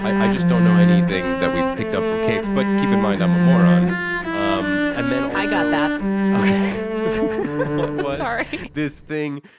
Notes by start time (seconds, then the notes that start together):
0.00 G3
0.37 F3
1.11 C4
1.77 A3
2.43 G3
3.17 F3
3.89 F4
4.24 E4
4.60 D4
4.94 C#4
5.33 D4
6.00 G3
6.72 A3
7.41 D3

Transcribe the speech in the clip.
I, I just don't know anything that we've picked up from caves. But keep in mind, I'm a moron. Um, and then also, I got that. Okay. what was Sorry. this thing